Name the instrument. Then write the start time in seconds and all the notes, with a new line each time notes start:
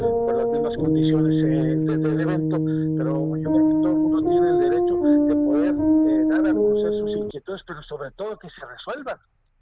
tuba
0.00 A#3
0.78 D#3
3.45 D#4
4.24 F4
5.00 D4
5.78 D#4
6.53 G#3